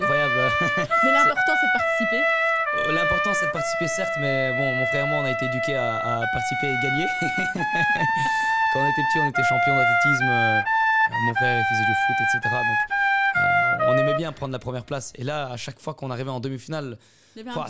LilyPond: \new Staff \with { instrumentName = "trumpet" } { \time 4/4 \tempo 4 = 135 d''2 e''4 fis''4 | e''2 d''2 | e''1~ | e''2 fis''2~ |
fis''4 gis''4 a''2~ | a''4 f''2 g''4 | a''4 ais''8 g''2~ g''8 | gis''4 g''4 f''4 dis''4 | }